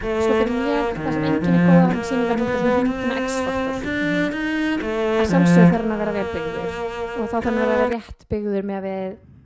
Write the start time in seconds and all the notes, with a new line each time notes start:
0.02 A3
0.47 A#3
0.96 D#3
1.41 F3
1.94 A#3
2.38 B3
2.86 C4
3.84 D4
4.32 D#4
4.81 A3
5.29 F3
5.74 A#3
7.44 B3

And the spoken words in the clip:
Sko fyrir mér, það sem enginn er góðan sýningarhund er svona hundu með X-faktor. Mm að sjálfsögðu þarf hann að vera vel byggður og þá þarf hann að vera rétt byggður með við